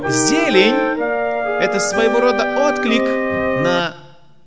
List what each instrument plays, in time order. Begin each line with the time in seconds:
0.00 tuba D#4, trombone G4, horn A#4, trumpet G5
0.49 trombone A4, horn C5
0.96 tuba A#3, trombone A#4, horn D5, trumpet F5
1.44 trombone G#4
1.91 tuba B3, trombone G4, trumpet G5
2.87 tuba C4, horn C5, trumpet D#5